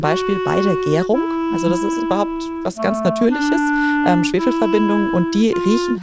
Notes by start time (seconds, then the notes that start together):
0.01 F#4
1.10 E4
2.74 A3
3.28 D4
4.35 E4
5.49 F4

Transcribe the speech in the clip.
Beispiel bei der Gärung. Also das ist überhaupt was ganz Natürliches. Ähm, Schwefelverbindungen und die riechen